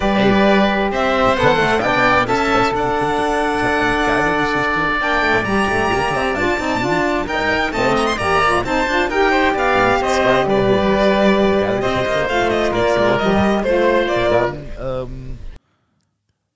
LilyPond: <<
  \new Staff \with { instrumentName = "violin" } { \time 4/4 \tempo 4 = 132 d''2 e''4 fis''4 | g''4 a''4 fis''2~ | fis''2. g''4 | ais''2 a''2 |
g''4 a''8 ais''16 c'''16 ais''4 a''4 | g''4 f''4 dis''4 d''4~ | d''2 dis''4 f''8 dis''8 | d''4 dis''4 c''4 d''4 | }
  \new Staff \with { instrumentName = "oboe" } { \time 4/4 b'2 c''2 | d''4 e''4 d''2~ | d''1~ | d''1 |
ais'4 dis''4 d''4 c''4 | ais'8 c''8 d''4 c''4 b'4~ | b'2 c''2 | ais'2 c''4. ais'8 | }
  \new Staff \with { instrumentName = "saxophone" } { \time 4/4 g'2. a'4 | d'4 a'2.~ | a'2. d'4 | g'2 f'8 dis'8 f'4 |
dis'4 c'4 g'8 f'8 dis'8 f'8 | g'1~ | g'2. f'4~ | f'4 g'4 f'2 | }
  \new Staff \with { instrumentName = "cello" } { \time 4/4 g2 c'4 b8 a8 | b4 cis'4 d'2~ | d'2. ais8 a8 | g8 a8 ais8 c'8 d'8 c'8 d'4 |
dis'4 a4 ais4 c'8 d'8 | dis'4 b4 c'4 g4~ | g2 c'8 ais8 a4 | ais8 gis8 g4 a4 ais4 | }
>>